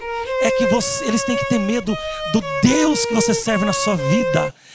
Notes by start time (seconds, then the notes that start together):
0.00 A#4
0.25 C5
0.78 C#5
1.87 D#5
2.41 C#5
2.65 B4
2.89 A#4
3.45 C#5
3.97 C5